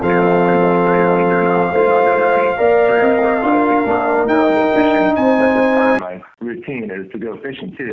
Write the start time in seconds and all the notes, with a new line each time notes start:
0.00 F3 C4 A4 F5
1.70 A3 F4 C5
2.57 A#3 A#4 D5
2.99 C4 D#5
3.41 D4 F4 A#4
3.86 A#3 D4
4.26 D#4 G5
4.73 D4
5.15 C4 C5 G#5